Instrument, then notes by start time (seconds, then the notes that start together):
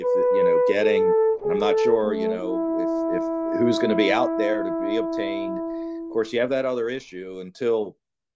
horn
0.00 B4
0.79 A4
1.41 G#4
1.60 A4
2.03 A3
2.38 E4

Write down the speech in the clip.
If you know, getting, and I'm not sure, you know, if if who's going to be out there to be obtained. Of course, you have that other issue until